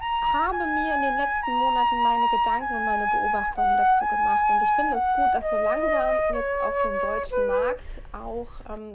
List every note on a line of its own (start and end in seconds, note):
0.00 0.47 A#5
0.51 1.42 G#5
1.42 2.59 A#5
2.60 3.53 G#5
3.55 4.00 F#5
4.00 4.93 G#5
4.93 5.40 F#5
5.40 6.33 D#5
6.33 7.26 C#5
7.31 7.77 B4